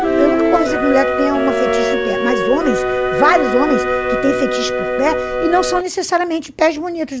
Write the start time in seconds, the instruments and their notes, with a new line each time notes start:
0.00 double bass C4, viola E4, clarinet G4, flute E5
0.35 clarinet A4
0.64 double bass B3, viola F#4, clarinet B4, flute D#5
1.30 double bass A#3, clarinet C#5, flute E5
1.95 flute C#5
2.58 double bass B3, clarinet B4, flute D#5